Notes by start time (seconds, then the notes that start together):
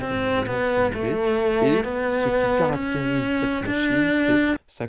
0.00 C4
0.46 B3
0.93 A3
1.84 B3
2.73 C#4
3.65 D4